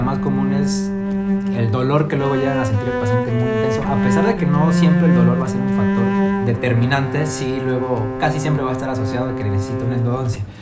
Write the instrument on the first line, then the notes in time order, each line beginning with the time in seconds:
cello
0.01 G3
2.19 C4
2.73 B3
3.27 A3
3.83 G3
4.36 F3
5.44 G3
6.52 C3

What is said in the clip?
más común es el dolor que luego llegan a sentir el paciente muy intenso, a pesar de que no siempre el dolor va a ser un factor determinante, sí luego casi siempre va a estar asociado a que necesita una endodoncia,